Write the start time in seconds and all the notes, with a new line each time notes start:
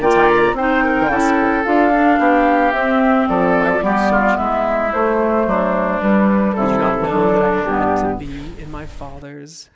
0.00 A#3 F4 D5 G5
0.28 A#5
0.52 C4 D#4 C5 G5
0.84 A#4
1.10 C#4 E4 A4
1.64 D4 F4 F5
1.93 D4
2.19 B3 G4
2.72 C4 E5
3.28 F3 A4 D5
3.80 G3 B3 G4
4.11 F4
4.37 G#3 E4 E5
4.92 A3 C5
5.46 F#3 D4
6.00 G3 B4
6.53 C3 E4 A4
6.82 F#3
6.97 E3
7.08 D3 F#3 D4
7.64 G2 B3 G4